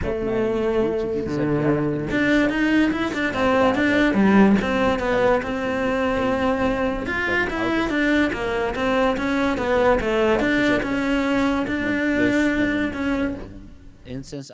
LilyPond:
\new Staff \with { instrumentName = "cello" } { \time 4/4 \tempo 4 = 144 a2. d4~ | d4 d'4 dis'4 e'8 d'8 | c'4 d'4 g4 c'4 | b4 c'2.~ |
c'4 f'4 e'4 d'4 | ais4 c'4 cis'4 b4 | a4 d'4 cis'2 | d'2. cis'4 | }